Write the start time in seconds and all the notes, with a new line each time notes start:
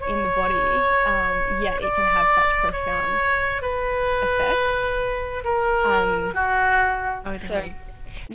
0.00 C#5
1.81 D5
2.72 C#5
3.62 B4
5.44 A#4
6.34 F#4